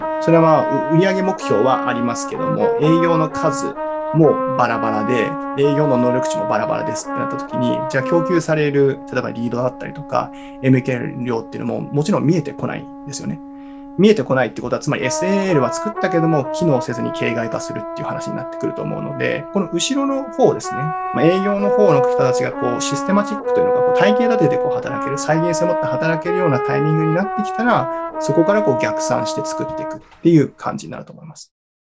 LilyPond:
\new Staff \with { instrumentName = "trombone" } { \time 4/4 \tempo 4 = 64 dis'4. cis'4 c'16 ais16 c'8 cis'8 | dis'8 c'8 cis'4 dis'4. cis'8 | dis'8 c'8 cis'2.~ | cis'1 |
dis'8 e'8 fis'8 dis'8 e'2~ | e'2 fis'4 b4 | cis'4 b4. cis'8 dis'4 | gis'4 fis'8 e'8 dis'2 | }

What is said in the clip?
それはまあ売上目標はありますけども、営業の数もバラバラで、営業の能力値もバラバラですってなったときに、じゃあ供給される、例えばリードだったりとか、MK 量っていうのももちろん見えてこないんですよね。見えてこないってことは、つまり SAL は作ったけども、機能せずに形骸化するっていう話になってくると思うので、この後ろの方ですね、まあ、営業の方の人たちがこうシステマチックというのがこう体系立ててこう働ける、再現性を持って働けるようなタイミングになってきたら、そこからこう逆算して作っていくっていう感じになると思います。